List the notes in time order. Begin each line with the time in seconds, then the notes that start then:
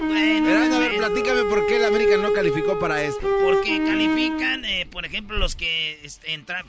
0.00 D#4
0.89 G#4
3.22 G4
3.68 D#4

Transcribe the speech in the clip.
Güey, no a ver, platícame por qué el América no calificó para esto. Porque califican, eh, por ejemplo, los que entran.